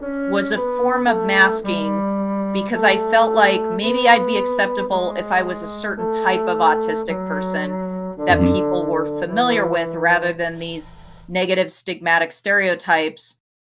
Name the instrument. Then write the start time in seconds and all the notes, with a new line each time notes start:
bassoon
0.00 C#4
0.54 B3
1.05 A3
1.63 G3
2.73 A3
3.80 B3
4.88 G#3
5.96 A3
7.07 F#3
8.16 D3
9.26 E3